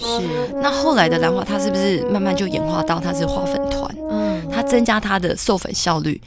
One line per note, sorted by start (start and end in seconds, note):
0.01 0.23 A#3
0.23 0.47 B3
0.48 0.97 C#4
0.98 1.44 B3
1.44 1.93 C#4
1.94 2.17 B3
2.17 2.41 C#4
2.43 2.92 D#4
2.93 3.91 C#4
3.94 4.41 D#4
4.41 4.86 C#4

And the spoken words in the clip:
是。那后来的兰花，它是不是慢慢就演化到它是花粉团？嗯，它增加它的授粉效率。